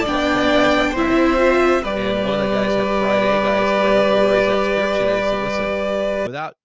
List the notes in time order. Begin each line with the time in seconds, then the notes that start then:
0.00 D4 D5 G5
0.08 B3
0.91 C4 E4 C5 E5
1.37 F4
1.82 G3 G4 B4 D5